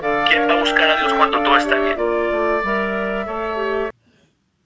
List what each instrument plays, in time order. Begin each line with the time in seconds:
0.00 bassoon D3, clarinet A4, oboe D5, flute F5
0.30 bassoon D4, clarinet A#4, oboe C#5
0.47 oboe D5
0.64 oboe E5, flute G5
0.98 bassoon C#4, clarinet A4
1.32 bassoon D4, oboe D5, flute F5
1.62 clarinet G4, oboe C#5, flute E5
1.95 bassoon A#3, clarinet F4, flute D5, oboe D5
2.31 bassoon A3
2.63 bassoon G3, clarinet A#4, flute E5
3.25 bassoon A3, clarinet A4, oboe C#5
3.56 clarinet G4